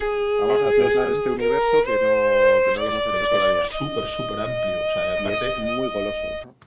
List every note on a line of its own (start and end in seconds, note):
0.00 1.38 G#4
1.39 1.85 A#4
1.85 2.77 C5
2.77 3.69 D5
3.71 6.44 D#5